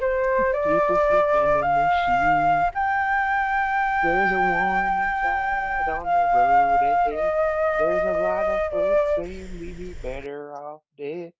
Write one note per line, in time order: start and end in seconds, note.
0.00 0.53 C5
0.53 1.61 D5
1.61 2.70 F5
2.74 6.01 G5
6.03 7.11 F5
7.11 8.70 D#5
8.70 9.25 D5